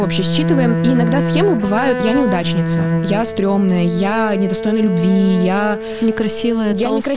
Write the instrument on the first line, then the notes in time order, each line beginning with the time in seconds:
cello
0.00 E3
1.60 B3
2.41 E3
3.20 A3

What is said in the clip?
вообще считываем. И иногда схемы бывают: я неудачница, я стрёмная, я недостойна любви, я Некрасивая, я толстая.